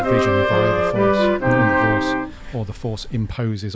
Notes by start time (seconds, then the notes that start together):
0.00 C4 G4 C5 D#5
0.26 D5
0.50 F3 G#4
0.93 G3 G4 B4
1.18 F4
1.38 C3 D#4 G4 C5